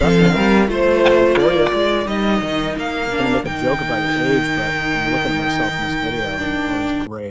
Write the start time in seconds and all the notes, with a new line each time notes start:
0.00 F3 C4 A4 F5
0.33 G3 A#4
0.67 A3 F4 C5
1.37 A#3 A#4 D5
1.73 G#3
2.05 G3 D#4 D#5
2.41 D#3
2.77 A#3 F5
3.11 D4
3.43 D#3 D#4 G5
6.38 D4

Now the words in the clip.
up, man? Happy 40th. I was gonna make a joke about your age, but I'm looking at myself in this video and all these gray